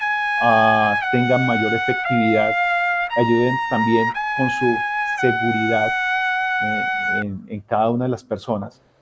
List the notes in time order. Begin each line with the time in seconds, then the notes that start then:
0.00 G#5
1.02 F#5
2.05 F5
3.10 A#5
4.14 G#5
5.18 F#5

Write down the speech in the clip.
uh, tengan mayor efectividad, ayuden también con su seguridad eh, en, en cada una de las personas.